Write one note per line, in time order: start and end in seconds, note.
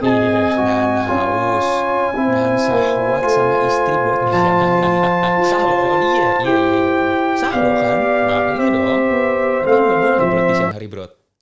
0.00 1.07 C4
0.00 0.55 G#4
0.00 1.08 D#5
0.00 4.31 G#5
0.56 1.07 F#4
1.07 2.15 C#4
1.07 2.14 F4
1.07 2.15 C#5
2.15 2.69 C4
2.15 3.21 E4
2.15 7.51 C5
2.70 3.23 A#3
3.21 4.30 A3
3.21 6.43 F4
4.31 5.37 F3
4.31 6.45 A5
5.37 6.44 F4
6.43 7.51 E4
6.43 9.64 G4
6.43 7.52 G5
7.52 8.60 B3
7.52 8.56 D5
7.52 8.58 F5
8.56 9.10 C4
8.56 10.71 C5
8.56 9.65 E5
9.10 9.63 B3
9.64 10.18 A3
9.64 10.71 C4
9.64 10.19 F5
10.19 10.71 F3
10.19 10.71 E5